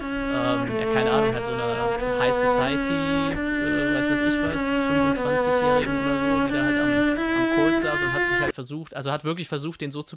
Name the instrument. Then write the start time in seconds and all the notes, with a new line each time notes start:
cello
0.00 C#4
0.68 A3
1.33 A#3
1.99 B3
2.64 C#4
3.35 D4
4.52 C#4
5.15 B3
5.85 C#4
6.49 D4
7.16 E4
7.82 F4